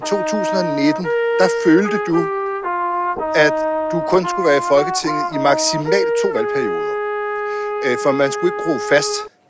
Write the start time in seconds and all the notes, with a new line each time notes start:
0.02 D#4
1.03 A#4
1.84 G#4
2.13 G4
2.63 F4
3.19 D#4
4.23 F4
4.75 F#4
5.06 F4
5.32 D#4
5.84 A#4
6.35 G#4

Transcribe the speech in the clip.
2019, der følte du, at du kun skulle være i Folketinget i maksimalt to valgperioder. Øh, for man skulle ikke gro fast